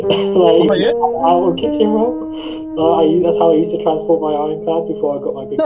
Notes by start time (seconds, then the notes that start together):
0.01 G3
0.39 A3
0.81 A#3
1.19 C4
1.62 D4
2.00 D#4
2.81 G3
3.22 G#3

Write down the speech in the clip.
like, Oh yeah, out on kitchen roll. Uh, I, that's how I used to transport my ironclad before I got my big